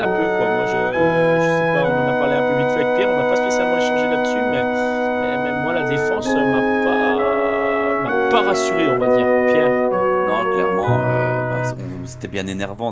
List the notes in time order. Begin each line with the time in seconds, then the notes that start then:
0.00 F#3 D#4 A4 F#5
0.92 E3 E4 B4 G#5
1.83 B3 D#4 F#5
5.78 A4
6.23 C4 G#4 G#5
7.15 C#4 E5
8.07 A#3 F#4 F#5
8.52 E5
8.99 B3 D#5
9.91 F#3 C#5
10.41 A#3
10.83 B2 D#4 B4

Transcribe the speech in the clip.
un peu quoi moi je je sais pas on en a parlé un peu vite fait avec Pierre on n'a pas spécialement échangé là-dessus mais mais, mais moi la défense m'a pas m'a pas rassuré on va dire Pierre? Non, clairement, euh, bah, c'était bien énervant